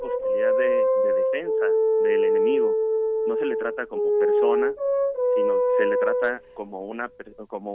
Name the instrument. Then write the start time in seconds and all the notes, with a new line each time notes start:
horn
0.00 B4
0.21 C5
1.43 A4
3.91 G#4
4.76 C#5
5.14 B4